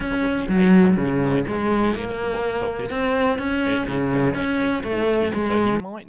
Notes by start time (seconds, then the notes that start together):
0.00 C#4
0.48 F#3
0.97 C#3
1.47 G#3
1.95 A#3
2.90 C4
3.38 C#4
3.87 C#3
4.34 C#4
4.83 A3
5.34 G#3